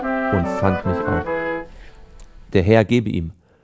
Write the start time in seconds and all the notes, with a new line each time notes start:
0.00 C4 G4 E5
0.42 F#3 A4 D5
0.60 G#3 B3 B4
0.83 A3 C4 E4 C5
1.02 D4 F#4
1.22 E3 E4 G#4 B4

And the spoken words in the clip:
und fand mich auch. Der Herr gebe ihm,